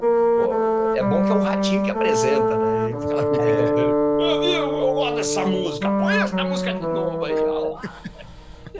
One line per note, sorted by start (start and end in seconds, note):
0.00 0.48 A#3
0.49 0.97 A3
0.99 1.93 G3
1.93 2.89 A3
2.91 5.79 D3
5.79 6.28 G3
6.30 6.79 F#3
6.79 7.25 E3
7.25 7.74 D#3